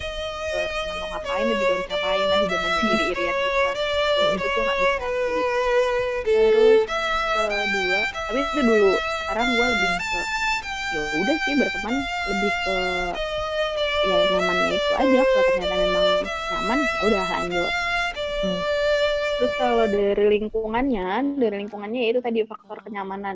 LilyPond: \new Staff \with { instrumentName = "violin" } { \time 4/4 \tempo 4 = 96 dis''2 cis''4 d''4 | e''4 cis''4 d''4 cis''4 | b'2 a'4 e''4 | g''4 e''2 f''4 |
a''4 g''2 f''4~ | f''4 dis''4 d''4 e''8 d''8 | c''4 d''4 e''2 | f''4 d''2. | }